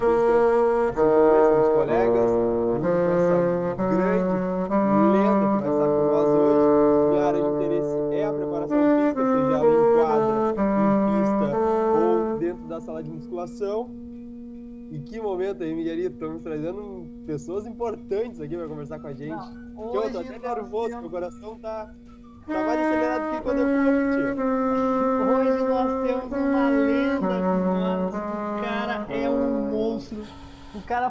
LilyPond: \new Staff \with { instrumentName = "bassoon" } { \time 4/4 \tempo 4 = 64 ais4 dis4 ais,4 f4 | fis4 g4 d2~ | d4~ d16 d'8 c'8 ais8 a8 g8.~ | g16 a4 ais2~ ais8.~ |
ais1~ | ais1 | dis'4 cis'4 c'2 | cis'4 fis4 gis4 cis4 | }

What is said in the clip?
física, assim como ele, somos colegas, junto com essa grande lenda que vai estar com nós hoje. Minha área de interesse é a preparação física, seja ela em quadra, em pista ou dentro da sala de musculação. E que momento aí, Miguelito, estamos trazendo pessoas importantes aqui para conversar com a gente. Não, hoje eu tô até nervoso, temos... meu coração tá Tá mais acelerado que quando eu corro, tia. Hoje nós temos uma lenda com nós. O cara é um monstro. O cara